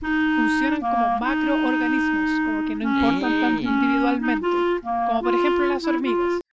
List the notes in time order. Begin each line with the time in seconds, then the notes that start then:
0.02 D#4
0.81 A#3
1.21 D#4
2.81 C#4
3.20 D#4
3.61 C#4
4.19 D#4
4.40 F4
4.82 A#3
5.21 F4
5.80 E4
6.02 F4